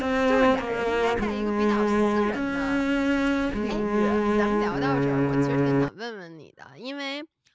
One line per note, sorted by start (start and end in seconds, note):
0.00 0.58 C4
0.58 1.17 A#3
1.19 2.33 G#3
2.33 3.51 C#4
3.53 4.71 G#3
4.71 5.88 C#3